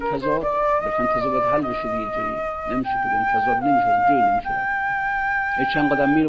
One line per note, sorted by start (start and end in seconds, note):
0.00 0.20 A#4
0.21 0.41 C5
0.41 0.80 D5
0.80 1.20 D#5
1.20 1.61 D5
1.61 2.82 D#5
2.84 3.60 G5
3.60 4.41 F5
4.43 6.23 G5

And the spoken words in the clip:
تضاد بلکه تضاد باید حل بشه دیگه جایی. نمیشه که این تضاد نمیشه از جایی نمیشه رفت. چند قدم میره